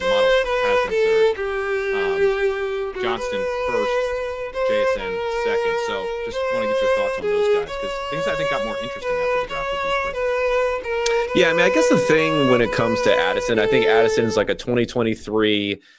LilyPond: \new Staff \with { instrumentName = "violin" } { \time 4/4 \tempo 4 = 133 c''4 b'4 a'4 g'4~ | g'2~ g'8 fis'8 b'4~ | b'2 c''4 ais'4~ | ais'2 c''2 |
gis'4 cis''2. | b'4 cis''4. b'4. | ais'4 b'2 cis''4 | b'2 a'2 | }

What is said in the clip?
The model has him third. Um, Johnston first, JSN second. So just want to get your thoughts on those guys because things I think got more interesting after the draft with these three. Yeah, I mean, I guess the thing when it comes to Addison, I think Addison is like a 2023